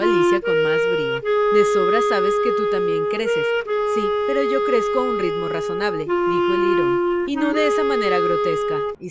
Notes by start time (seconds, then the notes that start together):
0.00 F4
0.42 A#4
1.22 G#4
3.22 A#4
3.65 G#4
6.06 F4
7.34 D#4
7.52 G#4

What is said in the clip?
Alicia con más brío. De sobra sabes que tú también creces. Sí, pero yo crezco a un ritmo razonable, dijo el lirón, y no de esa manera grotesca, y